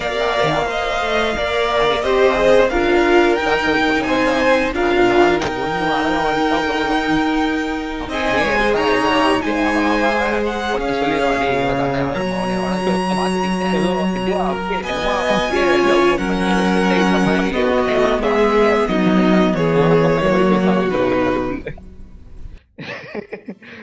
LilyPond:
<<
  \new Staff \with { instrumentName = "violin" } { \time 4/4 \tempo 4 = 89 f''2. dis''4 | f''4 g''4 gis''4 f''4 | g''1 | gis''4 ais''4 gis''4. fis''8 |
f''2 ais''2~ | ais''2 gis''2 | fis''2 dis''4 e''4 | dis''4 cis''2 b'4 | }
  \new Staff \with { instrumentName = "violin" } { \time 4/4 d''4 dis''4 d''4 c''4 | ais'2 c''4 ais'4~ | ais'1 | dis''8 cis''16 c''16 cis''4 c''2 |
cis''1~ | cis''4. ais'8 dis''4 cis''4 | ais'2 fis'4 gis'4 | dis'4 gis'4 fis'2 | }
  \new Staff \with { instrumentName = "viola" } { \time 4/4 ais'4 c''4 ais'4 g'8 gis'8 | f'4 dis'2 f'4 | dis'1~ | dis'8 gis'4 g'8 dis'4 gis'4~ |
gis'2 fis'2~ | fis'2. f'4 | cis'2 b2~ | b2 ais4 dis'4 | }
  \new Staff \with { instrumentName = "cello" } { \time 4/4 ais4. a8 ais4 c'4 | d'4 dis'4 c'4 d'4 | dis'1 | c'8 gis8 dis'4 gis2 |
cis'4 cis4 fis2~ | fis2 b4 cis'4 | fis2 b8 a8 gis4 | fis4 e4 fis4 b,4 | }
>>